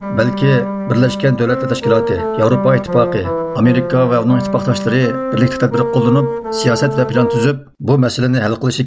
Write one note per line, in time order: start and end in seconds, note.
0.00 1.43 G3
1.44 1.80 C4
1.81 2.15 A#3
2.15 2.48 A3
2.48 2.84 G3
2.85 3.21 F3
3.22 3.57 E3
3.61 4.27 F3
4.27 4.98 G3
5.00 5.70 C4
5.70 6.42 A#3
6.43 7.11 A3
7.11 7.47 A#3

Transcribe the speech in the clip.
Balki birlashgan davlatlar tashkiloti yevropa ittifoqi amerika va uning ittifoqdoshlari birlikda tadbir qo'llanib siyosat va plan tuzib bu masalani hal qilishi